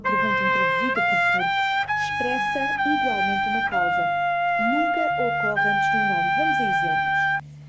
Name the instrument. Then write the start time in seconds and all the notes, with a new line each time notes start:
trumpet
0.04 C5
0.95 F5
1.38 G5
1.87 G#5
2.78 G5
3.71 F5
5.56 G5